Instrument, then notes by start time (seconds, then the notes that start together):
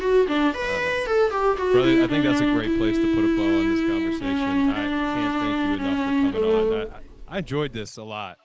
viola
0.00 F#4
0.27 D4
0.54 B4
1.06 A4
1.30 G4
1.57 F#4
1.83 E4
2.08 D4
2.66 E4
4.20 C#4
4.75 D4
5.78 C#4
6.33 A3